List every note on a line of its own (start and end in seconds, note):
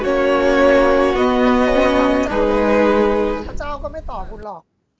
0.00 1.14 A#3
0.00 1.17 C#4
0.00 2.26 F#4
0.00 1.15 C#5
1.14 2.27 B3
1.14 1.72 B3
1.14 2.28 D#5
1.72 2.29 C#4
2.29 3.43 G#3
2.29 3.42 D#4
2.29 3.42 G#4
2.29 3.43 B4